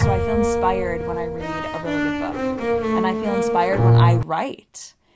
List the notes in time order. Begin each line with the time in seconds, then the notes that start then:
0.00 A#3
1.40 D#4
1.85 D4
2.34 C4
2.59 A#3
2.81 A3
3.25 A#3
3.76 A#2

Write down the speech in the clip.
So I feel inspired when I read a really good book, and I feel inspired when I write,